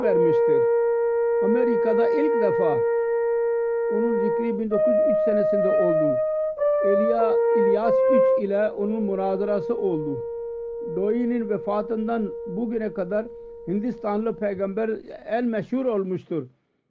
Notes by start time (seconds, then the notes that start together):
0.00 A#4
4.70 D#5
6.57 D5
7.18 A#4
7.82 C5
8.44 A#4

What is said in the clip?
vermiştir. Amerika'da ilk defa onun zikri 1903 senesinde oldu. Elia İlyas 3 ile onun münazarası oldu. Doi'nin vefatından bugüne kadar Hindistanlı peygamber en meşhur olmuştur.